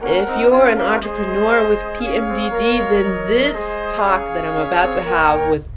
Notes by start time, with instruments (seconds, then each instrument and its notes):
0.00 bassoon A#3, trombone C#4, oboe A#4, flute F#5
0.26 bassoon C4, trombone D#4
0.50 bassoon C#4, trombone F4, oboe G#4, flute F5
0.76 trombone G4, oboe A#4
1.00 bassoon G#3, trombone G#4, oboe C5, flute D#5
1.99 bassoon C#4, oboe C#5, flute F5
2.28 bassoon C4
2.49 bassoon A#3, trombone A#4
2.77 bassoon G#3
3.00 bassoon F#3, flute D#5
3.52 bassoon G#3, trombone G#4, oboe C5
4.03 bassoon C#3, oboe C#5, flute F5
4.56 bassoon C#4
4.81 bassoon C4
5.03 bassoon A#3, trombone A#4, flute G5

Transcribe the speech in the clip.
If you're an entrepreneur with PMDD, then this talk that I'm about to have with